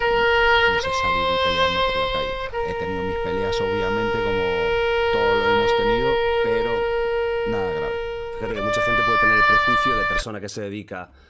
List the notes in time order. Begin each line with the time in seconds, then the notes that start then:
0.00 A#4
0.82 C5
2.52 A#4
8.54 D5